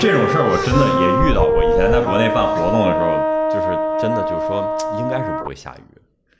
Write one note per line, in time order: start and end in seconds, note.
0.00 0.68 G4
0.69 1.36 C4
1.36 2.04 A#3
2.04 5.45 D#4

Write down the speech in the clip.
这种事儿，我真的也遇到过。以前在国内办活动的时候，就是真的就说应该是不会下雨。